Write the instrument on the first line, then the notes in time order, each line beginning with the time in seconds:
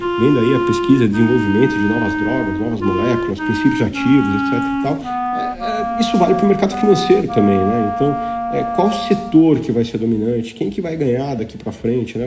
clarinet
0.00 F4
1.10 D#4
2.78 F4
3.34 D#4
3.90 C#4
5.00 B3
5.57 A#3
6.67 B3
7.25 A#3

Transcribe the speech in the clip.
vendo aí a pesquisa, desenvolvimento de novas drogas, novas moléculas, princípios ativos, etc. E tal. É, é isso vale para o mercado financeiro também, né? Então é, qual setor que vai ser dominante, quem que vai ganhar daqui para frente, né?